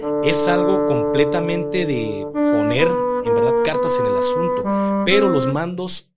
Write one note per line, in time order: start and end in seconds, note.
0.00 2.31 D3
2.33 2.77 D4
2.77 3.23 B3
3.23 3.69 A#3
3.70 4.63 B3
4.63 5.08 G3
5.08 5.54 C4